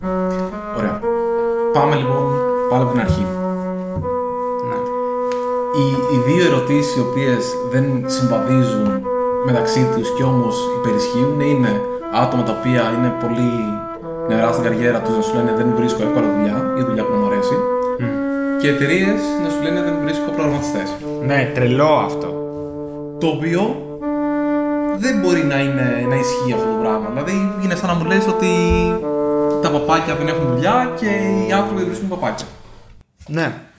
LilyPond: \new Staff \with { instrumentName = "bassoon" } { \time 4/4 \tempo 4 = 60 fis8 gis8 ais4 b4 fis4 | b1 | c'4 b8 a8 b2 | e'2 e4 a4 |
d'8 c'8 b4 cis'4 d'4~ | d'4 d2. | d'4 cis'4 b8 a8 gis4 | a4 d4 e4 a,4 | }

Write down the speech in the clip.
ωραία. Πάμε λοιπόν πάλι από την αρχή. ναι. Οι, οι δύο ερωτήσεις οι οποίες δεν συμβαδίζουν μεταξύ τους και όμως υπερισχύουν είναι άτομα τα οποία είναι πολύ νερά στην καριέρα τους να σου λένε δεν βρίσκω εύκολα δουλειά ή δουλειά που να μου αρέσει και εταιρείες να σου λένε δεν βρίσκω προγραμματιστές. ναι, τρελό αυτό. Το οποίο δεν μπορεί να, είναι, να ισχύει αυτό το πράγμα. Δηλαδή είναι σαν να μου λες ότι τα παπάκια δεν έχουν δουλειά και οι άνθρωποι δεν βρίσκουν παπάκια. Ναι.